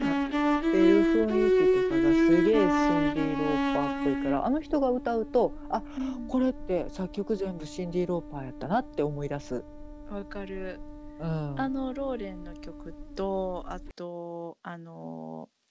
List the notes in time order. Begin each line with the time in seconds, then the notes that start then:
0.00 C#4
0.31 D4
0.62 E4
1.29 F#4
1.90 E4
2.52 D4
3.16 C#4
4.41 D4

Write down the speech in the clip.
たってる雰囲気とかがすげえシンディ・ローパーっぽいからあの人が歌うとあこれって作曲全部シンディ・ローパーやったなって思い出す。わかる。うん、あのローレンの曲とあとあの